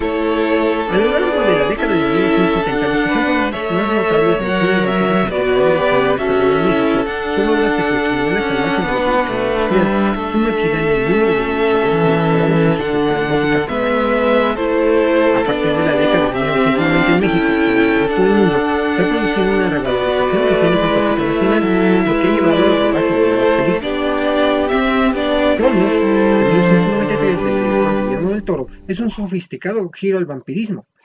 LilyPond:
<<
  \new Staff \with { instrumentName = "violin" } { \time 4/4 \tempo 4 = 68 cis''4 d''4 e''4 fis''4 | e''4 fis''8 e''8 d''4 e''4 | fis''2. e''4~ | e''2~ e''8 fis''4 e''8~ |
e''8 c''4 d''4 e''8 f''8 g''8~ | g''8 fis''2 d''4. | e''4. d''8 c''4 d''4 | e''8 d''8 c''2 b'4 | }
  \new Staff \with { instrumentName = "violin" } { \time 4/4 a'4. gis'8 a'4. b'8 | cis''2 b'4 a'4~ | a'2 b'4. a'8~ | a'2.~ a'8 b'8~ |
b'8 a'4. g'4. a'8~ | a'2~ a'8 b'4.~ | b'8 a'8 b'4 a'4 g'4~ | g'4 a'2 g'4 | }
  \new Staff \with { instrumentName = "viola" } { \time 4/4 e'4 d'4 e'4 d'4 | a'4 ais'4 fis'8 g'8 fis'8 e'8 | d'1~ | d'8 cis'2 d'4 b8~ |
b8 e'4 d'4 c'8 d'8 e'8~ | e'8 d'2 fis'4 e'8~ | e'2. d'4 | c'8 d'8 e'4 d'2 | }
  \new Staff \with { instrumentName = "cello" } { \time 4/4 a4 b4 cis'4 d'4 | a4 fis4 b4 cis'4 | d'4. cis'8 b8 a8 g8 a8~ | a4. e4 d4 gis8~ |
gis8 a4 b4 c'4 cis'8~ | cis'8 d'2 b8 a8 gis8 | a8 fis8 gis4 a4 b4 | c'8 b8 a8 g8 f8 d8 g4 | }
>>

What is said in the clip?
A lo largo de la década de 1970, los ejemplos más notables del cine de vampiros y en general del cine de terror en México son obras excepcionales al margen de la producción industrial, sumergida en el mundo de los luchadores enmascarados y sus estrambóticas hazañas. A partir de la década de 1990 en México, como en el resto del mundo, se ha producido una revalorización del cine fantástico nacional, lo que ha llevado al rodaje de nuevas películas. Cronios, de 1993 del director Guillermo del Toro es un sofisticado giro al vampirismo,